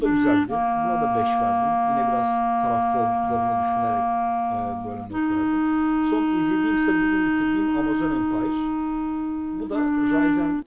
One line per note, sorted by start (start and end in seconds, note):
0.00 0.46 D4
0.48 5.09 A#3
5.10 9.70 D#4
9.70 10.62 D4